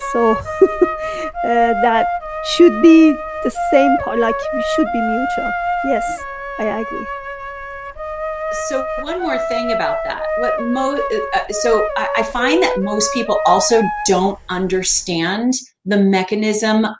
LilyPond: \new Staff \with { instrumentName = "flute" } { \time 4/4 \tempo 4 = 136 cis''4 dis''2 f''4~ | f''4 dis''2. | f''4 cis''4 dis''4 f''4~ | f''2 cis''2~ |
cis''2 dis''2~ | dis''8 e''16 fis''16 e''2 dis''4 | cis''2 dis''4 cis''4 | b'4 cis''4 dis''4 gis''4 | }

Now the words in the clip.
So uh, that should be the same part like we should be mutual. Yes i agree so one more thing about that. What mo uh, so I, I, find that most people also don't understand the mechanism